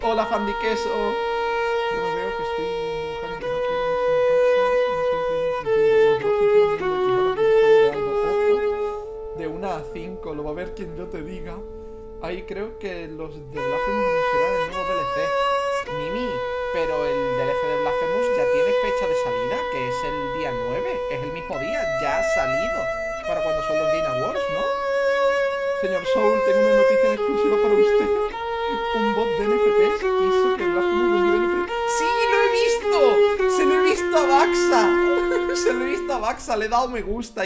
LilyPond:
\new Staff \with { instrumentName = "violin" } { \time 4/4 \tempo 4 = 53 ais'2. b'4~ | b'4 a'8 gis'8 fis'8 a'8 gis'4 | a'1 | b'4 cis''4 b'2~ |
b'2. e''4~ | e''8 dis''4 cis''4. c''4 | gis'4 ais'4 gis'8 fis'8 f'4 | ais'4 gis'8 fis'8 f'2 | }